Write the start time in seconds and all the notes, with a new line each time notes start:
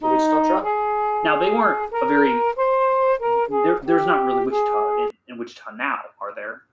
0.01 D#4
0.61 G#4
1.91 A#4
2.55 C5
3.19 A#4
3.48 G#4
3.85 G4
4.47 G#4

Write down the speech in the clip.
The Wichita tribe. Now they weren't a very there, there's not really Wichita in, in Wichita now, are there?